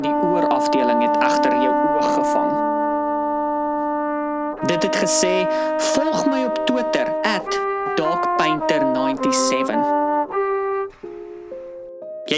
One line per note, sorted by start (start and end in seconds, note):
0.00 4.57 D4
4.57 7.43 D#4
7.46 8.03 G4
8.03 8.58 F4
8.58 9.16 D#4
9.16 9.70 C4
9.70 10.27 D4
10.32 10.89 G4